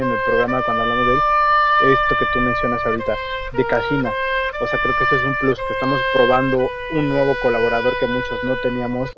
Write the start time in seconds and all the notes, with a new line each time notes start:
0.00 C5
0.47 D5
2.99 C5
3.53 A#4
4.04 C5
4.53 D5
5.57 C5
6.57 B4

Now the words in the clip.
en el programa cuando hablamos de él, esto que tú mencionas ahorita, de casina. O sea, creo que este es un plus, que estamos probando un nuevo colaborador que muchos no teníamos